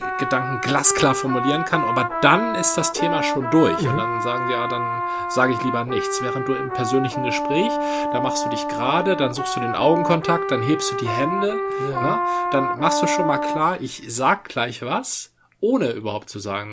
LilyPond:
\new Staff \with { instrumentName = "trombone" } { \time 4/4 \tempo 4 = 141 fis'2 g'4 fis'4 | f'4 e'2 d'4 | e'4 f'2.~ | f'4.~ f'16 g'2 fis'16~ |
fis'8. d'2.~ d'16~ | d'2 fis'4 d'4 | g'2 f'4 g'4 | f'2 d'2 | }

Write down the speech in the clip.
Gedanken glasklar formulieren kann, aber dann ist das Thema schon durch. Und dann sagen sie, ja, dann sage ich lieber nichts. Während du im persönlichen Gespräch, da machst du dich gerade, dann suchst du den Augenkontakt, dann hebst du die Hände, Ja. ne? dann machst du schon mal klar, ich sag gleich was, ohne überhaupt zu sagen.